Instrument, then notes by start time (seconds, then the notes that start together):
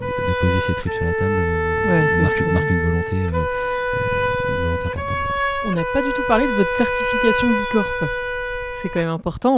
oboe
0.00 B4
0.86 A4
3.32 B4
4.96 C#5
5.76 B4